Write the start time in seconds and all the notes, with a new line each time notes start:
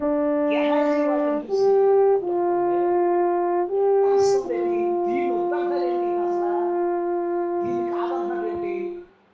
0.00 D4
1.48 G4
2.21 F4
3.68 G4
4.44 F4